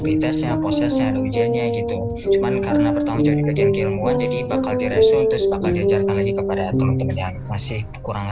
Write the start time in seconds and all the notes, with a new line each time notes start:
0.00 D#3
0.49 D#4
0.70 D4
0.90 C4
1.33 A#3
2.25 G3
2.69 D4
3.14 D3
3.56 G3
4.03 B3
4.51 C4
4.69 B3
4.94 A3
5.38 G3
5.62 F3
5.80 G3
6.71 C3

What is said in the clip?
pretestnya, prosesnya, ada ujiannya gitu. Cuman karena bertanggung jawab di bagian keilmuan jadi bakal diresum terus bakal diajarkan lagi kepada teman-teman yang masih kurang